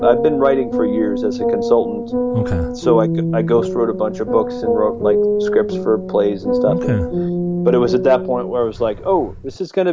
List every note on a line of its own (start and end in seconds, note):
0.00 0.71 A#3
0.71 1.39 B3
1.39 2.11 A#3
2.11 2.82 B3
2.82 3.53 E3
3.54 4.25 F#3
4.27 4.62 B3
4.62 4.98 A#3
5.00 5.69 G#3
5.69 6.40 F#3
6.45 7.10 B3
7.10 7.82 F3
7.84 8.55 F#3